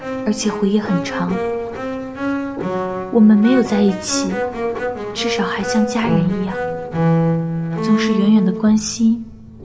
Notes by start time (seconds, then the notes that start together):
0.00 C4
0.42 G#3
0.86 C#4
1.07 C4
1.31 A#3
1.75 C4
2.15 C#4
2.62 F#3
3.43 F#4
3.68 B3
3.88 D#4
4.08 C#4
4.31 B3
4.53 A#3
4.78 B3
4.95 G#3
5.16 A#3
5.61 B3
6.06 E3
6.28 G#3
6.49 B3
6.93 E3
7.76 A3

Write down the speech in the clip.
而且回忆很长。我们没有在一起，至少还像家人一样，总是远远的关心，